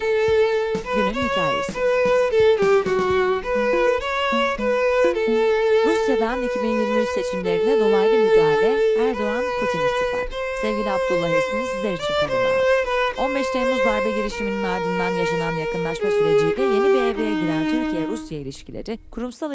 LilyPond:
\new Staff \with { instrumentName = "violin" } { \time 4/4 \tempo 4 = 105 a'4. b'8 cis''4 b'4 | a'8 g'8 fis'4 b'4 cis''4 | b'4 a'2 b'4~ | b'4 a'2. |
b'2 c''2~ | c''4 d''8 c''4 b'8 c''4~ | c''4 ais'2. | gis'4 g'4 dis'2 | }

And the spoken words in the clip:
Günün hikayesi Rusya'dan 2023 seçimlerine dolaylı müdahale Erdoğan-Putin ittifak. Sevgili Abdullah Esin sizler için kaleme aldı. 15 Temmuz darbe girişiminin ardından yaşanan yakınlaşma süreciyle yeni bir evreye giren Türkiye-Rusya ilişkileri, kurumsal